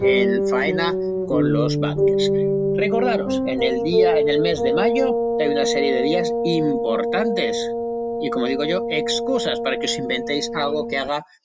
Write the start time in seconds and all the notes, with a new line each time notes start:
0.00 G3
0.65 F#3
1.30 D3
1.96 G3
3.25 C4
3.58 A#3
3.90 A3
4.56 A#3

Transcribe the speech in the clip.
en faena con los bunkers. Recordaros, en el día, en el mes de mayo, hay una serie de días importantes y, como digo yo, excusas para que os inventéis algo que haga